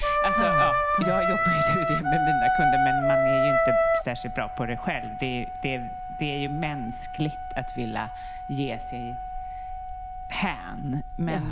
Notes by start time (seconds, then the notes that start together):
0.01 D5
1.01 E5
2.02 F#5
3.00 E5
3.99 F#5